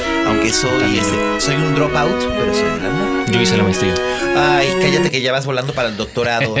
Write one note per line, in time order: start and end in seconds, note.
0.00 0.48 C#4
0.00 0.50 E4
0.00 0.25 A#4
0.00 0.46 E5
0.25 0.48 G#4
0.48 0.93 D#4
0.48 1.40 D#4
0.48 0.94 F#4
0.48 0.95 F#5
0.93 1.40 G#3
0.93 1.41 B4
0.93 1.87 E5
1.40 1.86 A#3
1.40 1.86 C#4
1.40 2.33 F#4
1.88 2.31 B3
1.88 2.79 B3
1.88 2.55 D#5
2.31 2.77 G#3
2.31 2.81 G#4
2.55 2.78 E5
2.79 3.26 A#3
2.79 3.25 C#4
2.79 3.28 F#4
2.79 3.71 F#5
3.26 3.72 F#3
3.26 4.18 F#4
3.26 3.73 A#4
3.71 4.17 B3
3.71 4.18 D#5
3.71 4.63 G#5
4.17 4.64 C#4
4.17 4.65 F4
4.17 5.09 C#5
4.63 5.09 F#3
4.63 4.87 F#4
4.63 5.09 A#5
4.87 5.09 F4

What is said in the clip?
Aunque soy, soy un dropout, pero soy de la UNAM. Yo hice la maestría. Ay, cállate que ya vas volando para el doctorado.